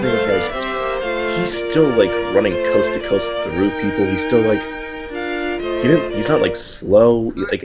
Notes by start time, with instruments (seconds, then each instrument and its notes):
0.00 cello A3, viola A4, violin C5 F5
0.30 cello B3, violin D5
0.49 cello C4, viola G4, violin C5 E5
0.76 cello A#3
1.00 cello A3, viola F4, violin F5
1.52 cello A#3, violin A#4 D5
2.49 cello A3, violin C5
3.00 cello A#3, violin A#4 D5
3.49 cello D#4, viola D#4, violin G5
5.09 cello D4, viola F4, violin F5
5.59 cello A3, violin C5 D#5
6.10 cello A#3, violin A#4 D5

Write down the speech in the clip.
think of like, he's still like running coast to coast through people. He's still like, he didn't. He's not like slow. Like